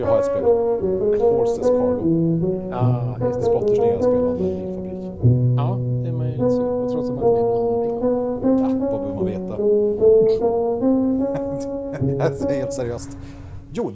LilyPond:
\new Staff \with { instrumentName = "tuba" } { \time 4/4 \tempo 4 = 150 cis'4 ais4 fis8 gis8 ais4 | b4 e4 fis4 b,4 | b8 ais8 gis8 ais8 b4 fis4~ | fis4 b,2. |
b2 ais2 | b4 c'4 cis'4 fis4 | gis4 a4 ais4 c'4 | cis'2 cis4 cis'4 | }